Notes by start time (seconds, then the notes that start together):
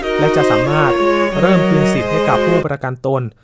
0.00 D#4 F#4 A#4 D#5
0.35 C5
0.64 A#3 F4 C#5
0.99 G#3
1.31 F#3 A#4 D#5
1.97 G#3 G#4 C5
2.32 F#4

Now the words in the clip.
และจะสามารถเริ่มคืนสิทธิ์ให้กับผู้ประกันตน